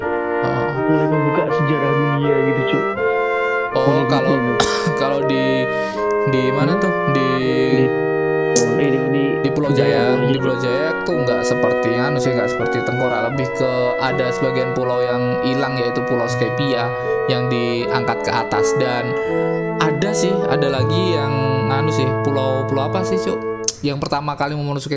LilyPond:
<<
  \new Staff \with { instrumentName = "trumpet" } { \time 4/4 \tempo 4 = 81 ais'4. c''8 d''4 e''4 | f''4 d''2 dis''4 | c''4 d''4 dis''2~ | dis''4 b'4 ais'4 dis''4~ |
dis''8 e''8 fis''4 e''2 | dis''1 | e''2.~ e''8 d''8 | cis''1 | }
  \new Staff \with { instrumentName = "horn" } { \time 4/4 f'4 g'8 a'8 ais'2 | c''4 ais'2. | gis'2 g'2~ | g'4 gis'4 fis'2~ |
fis'2 ais'8 b'8 ais'4 | b'1~ | b'4 a'2 gis'4 | e'1 | }
  \new Staff \with { instrumentName = "trombone" } { \time 4/4 d'4 dis'4 f'4 g'4 | f'2. dis'4~ | dis'4 f'4 ais2~ | ais4 b4 cis'4 b4~ |
b4 cis'8 dis'8 e'4 fis'4~ | fis'1 | e'8 d'8 cis'4 b8 a8 b4 | a1 | }
  \new Staff \with { instrumentName = "tuba" } { \time 4/4 ais4 dis4 ais4 a8 g8 | a4 ais4 gis4 g4 | gis8 g8 f4 dis2~ | dis4 gis4 fis4 b4~ |
b4 ais8 b8 cis'4 fis4 | b2 b,4 a4 | gis4 a4 e2 | a,2. a4 | }
>>